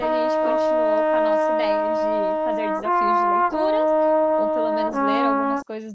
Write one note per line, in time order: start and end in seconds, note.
0.00 2.83 D#4
2.83 3.52 F4
3.52 4.92 D#4
4.92 5.62 C#4